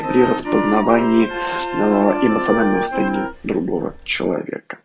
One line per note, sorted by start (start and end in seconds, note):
0.00 0.42 C4
0.00 0.42 D#4
0.00 0.43 D#5
0.00 0.41 A5
0.42 0.84 D4
0.42 0.83 F4
0.42 0.85 D5
0.42 1.25 A#5
0.84 1.27 E4
0.84 1.25 G4
0.84 2.06 C5
1.27 1.89 F4
1.27 2.90 F4
1.27 2.51 A5
1.89 2.07 E4
2.06 2.27 D4
2.06 2.89 D5
2.27 2.47 C4
2.49 2.90 A#3
2.49 3.34 G5
2.90 3.31 C4
2.90 3.31 E4
2.90 3.11 C5
3.12 3.33 A#4